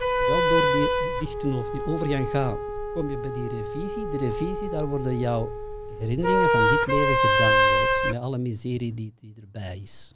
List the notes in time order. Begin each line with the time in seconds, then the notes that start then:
0.00 B4
1.23 G#4
6.23 A#4
6.88 C5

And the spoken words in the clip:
wel door die lichten of die overgang gaat, kom je bij die revisie. De revisie, daar worden jouw herinneringen van dit leven gedownload. Met alle miserie die, die erbij is.